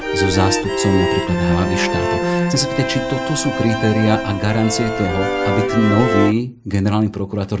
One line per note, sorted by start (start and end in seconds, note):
0.00 0.63 D#4
0.00 0.32 G4
0.00 0.64 A#4
0.00 0.32 G5
0.32 0.61 F4
0.32 0.64 A5
0.61 1.28 E4
0.61 1.24 G4
0.61 5.06 C5
0.61 1.27 A#5
1.28 1.60 F3
1.28 2.52 F4
1.28 2.54 A5
1.63 1.90 G3
1.90 2.21 A3
2.21 2.52 F3
2.52 4.42 C4
2.52 5.05 E4
2.52 4.44 G5
4.42 5.06 A3
4.42 5.67 F5
5.05 5.69 B3
5.05 5.67 D4
5.05 5.99 G4
5.67 6.32 C4
5.67 5.99 E4
5.67 6.31 E5
5.99 6.32 F4
5.99 6.31 A4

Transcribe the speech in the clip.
so zástupcom napríklad hlavy štátu. Chcem sa pýtať, či toto sú kritéria a garancie toho, aby ten nový generálny prokurátor,